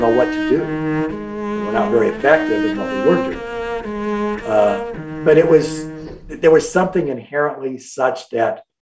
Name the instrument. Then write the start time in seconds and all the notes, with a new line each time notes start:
cello
0.00 D#4
0.56 D#3
1.10 G#3
2.20 D#4
2.76 C4
3.34 A#3
3.83 G#3
4.39 A#3
4.96 D#3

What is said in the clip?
know what to do we're not very effective in what we were doing. Uh, but it was, there was something inherently such that